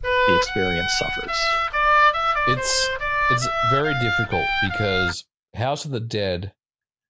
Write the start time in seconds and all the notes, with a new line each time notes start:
0.03 B4
0.45 F#5
1.27 E5
1.73 D5
2.13 E5
2.35 D5
2.56 C5
2.99 D5
3.40 E5
3.83 F5
4.31 G5
4.69 F5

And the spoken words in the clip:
the experience suffers. It's it's very difficult because House of the Dead,